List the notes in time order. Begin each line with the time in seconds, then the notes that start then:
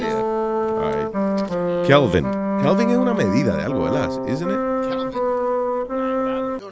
0.00 A3
1.12 G3
1.48 F3
2.21 G3
3.66 C3
4.41 C4
5.12 B3
5.88 C4